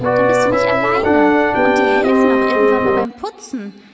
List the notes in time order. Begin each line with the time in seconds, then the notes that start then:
0.00 B3 F#4 B4 D5
0.51 C#4 E4 E5
0.80 A4
1.02 D4 F#5
1.54 B3 G4 G5
2.03 C4 D#5
2.53 G#3 G#4
2.83 G3 A#4